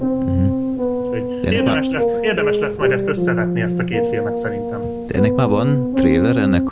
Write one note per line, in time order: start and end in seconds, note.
0.00 0.77 C4
0.77 1.56 B3
1.56 1.96 C4
1.96 2.35 A#3
2.35 2.75 G#3
2.80 3.16 G3
3.16 3.92 F3
3.92 5.11 A#3
5.15 5.92 B3
5.92 6.69 C4